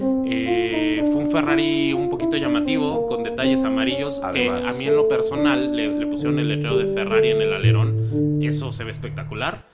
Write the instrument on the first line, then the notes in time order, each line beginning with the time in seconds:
tuba
0.00 C4
0.46 F4
0.72 D#4
0.97 D4
1.46 E4
1.93 F4
2.19 E4
2.42 D4
2.65 C4
2.91 A#3
3.41 C4
3.88 C#4
4.35 B3
4.85 A3
5.35 D4
6.19 D3
6.69 G3
7.09 A3
7.62 A2
8.10 D3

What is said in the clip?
Fue un Ferrari un poquito llamativo, con detalles amarillos, que a mí en lo personal le, le pusieron el letrero de Ferrari en el alerón eso se ve espectacular.